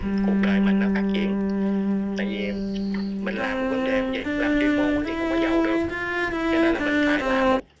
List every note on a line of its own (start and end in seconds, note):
0.02 3.37 G3
3.37 4.21 C4
4.24 5.04 D4
5.04 5.88 E4
5.89 6.31 F4
6.31 6.74 E4
6.78 7.19 D4
7.19 7.60 C4